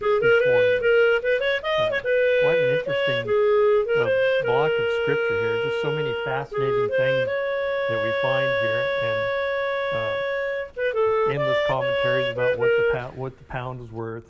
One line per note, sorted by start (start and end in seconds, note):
0.01 0.21 G#4
0.21 0.40 A#4
0.40 0.81 B4
0.81 1.21 A#4
1.22 1.40 B4
1.40 1.60 C#5
1.62 1.90 D#5
1.90 2.00 C#5
2.04 2.85 B4
2.85 3.25 C#5
3.25 3.85 G#4
3.85 4.04 A#4
4.04 4.43 C5
4.43 6.46 A#4
6.51 6.88 G#4
6.88 7.26 C5
7.26 10.70 C#5
10.76 10.93 B4
10.93 11.34 A4
11.35 11.76 D5
11.77 12.36 C#5
12.36 12.56 B4
12.57 12.98 A#4